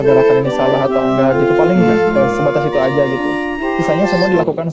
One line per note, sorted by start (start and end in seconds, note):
0.00 0.42 A3
0.00 0.46 E4
0.00 0.43 A4
0.00 0.44 C5
0.42 0.86 B3
0.42 0.87 D4
0.42 1.30 G4
0.42 0.87 D5
0.87 1.74 C4
0.87 1.31 C4
0.87 1.27 E5
1.27 1.74 A3
1.27 1.75 F4
1.27 2.69 F5
1.74 2.18 F3
1.74 3.59 F4
1.74 2.15 A4
2.15 3.16 A#3
2.15 3.56 D5
2.71 4.01 A#5
3.16 3.58 D4
3.58 4.00 E4
3.58 4.24 G4
3.58 4.43 C5
4.00 4.43 F4
4.00 4.43 A5
4.26 4.43 F4